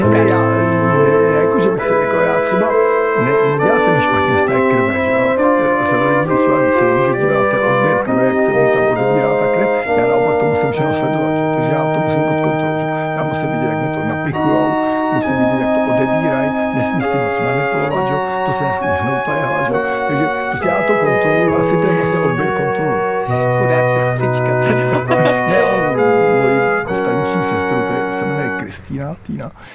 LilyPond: <<
  \new Staff \with { instrumentName = "trumpet" } { \time 4/4 \tempo 4 = 67 a'2 b'4 c''4 | d''4 e''4 d''4 c''4 | d''4 dis''4 f''2 | g''1 |
ais''4 gis''2 f''4 | ais''4 gis''4 fis''4 e''8 dis''8 | cis''2 dis''4 b'4 | dis''4 f''4 fis''2 | }
  \new Staff \with { instrumentName = "horn" } { \time 4/4 e'2 b'4. a'8~ | a'8 g'4 c''4 b'8 c''4 | b'4 g'4 c''4 ais'4~ | ais'1 |
dis''2. cis''4~ | cis''2. b'4~ | b'4 ais'4 b'4 fis'4 | b'2 ais'2 | }
  \new Staff \with { instrumentName = "trombone" } { \time 4/4 c'2 e'2 | d'4 c'8 e'8 f'4 g'4~ | g'8 f'8 dis'2 d'4 | dis'1 |
fis'4 dis'2 gis'4 | fis'4. f'8 fis'4 gis'4~ | gis'4 fis'2 dis'4 | fis'4 gis'4 cis'2 | }
  \new Staff \with { instrumentName = "tuba" } { \time 4/4 a,4 a4 gis4 a4 | b4 c'4 d'4 dis'8 f'8 | g4 c'8 ais8 gis4 ais4 | dis1 |
dis'4 c'2 cis'4 | fis4 cis'4 ais4 gis8 fis8 | e4 fis4 b,2 | b8 ais8 gis4 fis2 | }
>>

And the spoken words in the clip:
No ne, já, ne, ne jako, že bych se, jako já třeba, ne, nedělá se mi špatně z té krve, že jo. E, řada lidí třeba se nemůže dívat na ten odběr krve, jak se mu tam odebírá ta krev, já naopak to musím všechno sledovat, že? takže já to musím pod kontrolou. Že? Já musím vidět, jak mi to napichujou, musím vidět, jak to odebírají, nesmí s tím moc manipulovat, že? to se nesmí hnout ta jehla, že? takže prostě já to kontroluju, já si ten vlastně odběr kontroluju. Chudák sestřička teda. ne, já mám moji staniční sestru, to je, se jmenuje Kristýna, Týna,